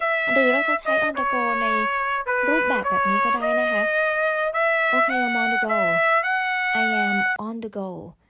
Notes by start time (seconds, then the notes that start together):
0.00 E5
0.85 D#5
1.15 C#5
2.26 B4
2.83 C#5
3.40 D#5
4.53 E5
5.09 F#5
5.68 E5
6.23 F#5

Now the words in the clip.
หรือเราจะใช้ on the go ใน รูปแบบแบบนี้ก็ได้นะคะ โอเค I'm on the go I am on the go